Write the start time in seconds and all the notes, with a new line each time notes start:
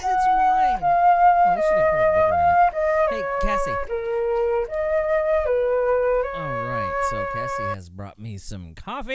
0.00 F#5
0.80 F5
1.56 D#5
2.31 F5
2.72 D#5
3.07 C#5
3.88 A#4
4.68 D#5
5.45 B4
6.23 C#5